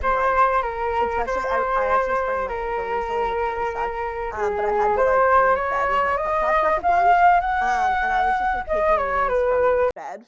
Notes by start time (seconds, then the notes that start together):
0.02 C5
0.62 A#4
1.26 C5
2.48 A#4
4.36 G#4
4.97 C5
5.55 C#5
6.17 D#5
6.82 F5
7.40 F#5
8.67 D#5
8.97 C#5
9.28 B4